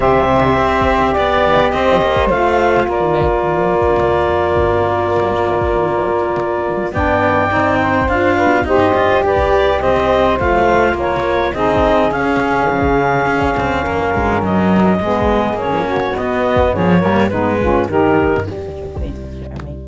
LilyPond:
<<
  \new Staff \with { instrumentName = "clarinet" } { \time 4/4 \tempo 4 = 104 e''2 d''4 dis''4 | f''4 d''2.~ | d''1 | g''2 f''4 dis''4 |
d''4 dis''4 f''4 cis''4 | dis''4 f''2.~ | f''4 dis''2 cis''4 | dis''4 cis''4 b'4 ais'4 | }
  \new Staff \with { instrumentName = "saxophone" } { \time 4/4 c''2 d''4 c''4~ | c''4 ais'2.~ | ais'1 | d''4. c''4 b'8 c''4 |
b'4 c''2 ais'4 | gis'1 | ais'2 gis'4. fis'8~ | fis'4 gis'8 ais'8 dis'8 f'8 g'4 | }
  \new Staff \with { instrumentName = "saxophone" } { \time 4/4 g'1 | f'1~ | f'1 | d'4 dis'4 f'4 g'4~ |
g'2 f'2 | dis'4 cis'2.~ | cis'2 b4 cis'4 | b4. ais8 b8 cis'8 dis'4 | }
  \new Staff \with { instrumentName = "cello" } { \time 4/4 c4 c'4 b4 c'8 ais8 | a4 ais2.~ | ais1 | b4 c'4 d'4 dis'8 f'8 |
g'4 c'4 a4 ais4 | c'4 cis'4 cis4 cis'8 c'8 | ais8 gis8 fis4 gis4 ais4 | b4 f8 g8 gis4 dis4 | }
>>